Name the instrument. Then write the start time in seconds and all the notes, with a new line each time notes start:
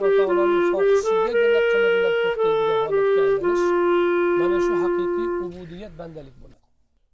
clarinet
0.00 G4
0.26 F4
0.76 G4
1.02 A4
1.30 A#4
2.35 A4
2.89 G4
3.40 F4